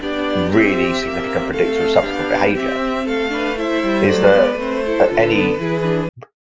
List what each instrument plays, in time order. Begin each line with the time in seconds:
0.00 cello B3, viola D4, violin G4 D5
0.51 viola C4, cello C4, violin E5
1.03 cello A#3
1.52 cello A3, violin A4 F5
2.02 cello B3, viola D4, violin G4
2.54 viola C4, cello C4, violin E5
3.04 cello A3, violin A4 F5
3.29 viola D4, violin B4
3.57 viola E4, violin C5 E5
3.83 cello G3
4.06 cello F#3, viola A3, violin D5
4.31 cello G#3, viola B3, violin B4
4.54 cello A3, viola C4, violin C5
4.85 viola E4, violin A4
5.08 cello D3, viola F4, violin B4
5.32 viola B3
5.58 cello E3, viola E4, violin G#4
5.83 viola D4